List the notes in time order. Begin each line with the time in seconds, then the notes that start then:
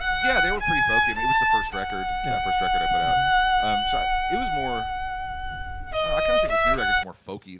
0.00 F#5
0.60 G#5
1.15 A5
1.72 F#5
5.92 D#5
6.49 E5
6.77 F#5